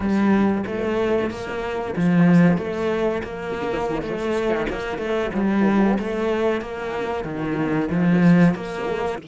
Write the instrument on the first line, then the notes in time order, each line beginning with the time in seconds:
cello
0.00 G3
0.66 A3
1.30 A#3
1.96 F3
2.57 A3
3.23 A#3
4.01 A3
4.69 A#3
4.98 A3
5.33 G3
5.99 A3
6.61 A#3
7.24 D#3
7.90 F3
8.54 A#3